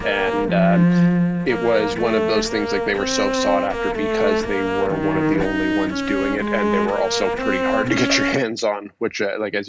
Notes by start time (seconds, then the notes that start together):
0.00 A#3
0.48 F3
1.46 A#3
1.98 A3
2.45 A#3
2.97 C4
3.70 A#3
3.95 A3
4.44 A#3
4.90 D#3
5.44 D#4
5.90 C#4
6.40 G#3
6.89 A#3
7.37 C4
7.87 C#4